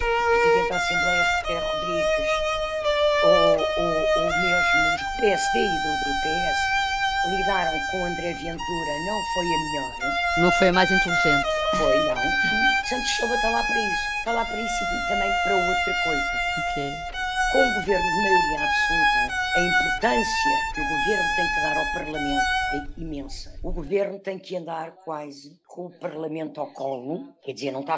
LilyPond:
\new Staff \with { instrumentName = "violin" } { \time 4/4 \tempo 4 = 84 ais'4 f''4 dis''2 | d''4 dis''4 f''4 g''4~ | g''1 | ais''2 f''4 g''8 f''8 |
dis''4 g''4 gis''2 | f''1 | fis''4 a''4 gis''4 fis''4 | a''4 gis''2 fis''4 | }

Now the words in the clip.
Presidente da Assembleia, Rodrigues, ou, ou, ou mesmo os PSD e do, do PS, lidaram com André Ventura não foi a melhor. Não foi a mais inteligente. Foi, não. Santos Silva está lá para isso. Está lá para isso e também para outra coisa. Ok. Com o governo de maioria absoluta, a importância que o governo tem que dar ao Parlamento imensa. O governo tem que andar quase com o Parlamento ao colo, quer dizer, não está